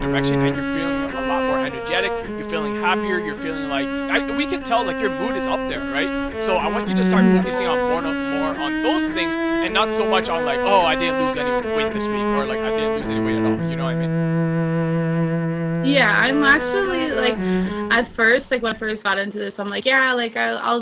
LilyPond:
\new Staff \with { instrumentName = "cello" } { \time 4/4 \tempo 4 = 107 cis4 cis'4 c'4 ais4 | gis2 cis'2~ | cis'16 c'2 cis'4 a8 gis16~ | gis16 fis4 b4 cis'4 dis'8.~ |
dis'16 e'4 a4 b4 c'8.~ | c'16 b8 a8 gis4 a4 a,8.~ | a,16 e2.~ e8.~ | e4 a8 b8 c'8 a8 fis8 gis8 | }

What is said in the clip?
direction and you're feeling a lot more energetic. You're feeling happier. You're feeling like I, we can tell like your mood is up there, right? So I want you to start mm-hmm. focusing on more more on those things and not so much on like, oh, I didn't lose any weight this week or like I didn't lose any weight at all. You know what I mean? Yeah, I'm actually like at first, like when I first got into this, I'm like, yeah, like I'll, I'll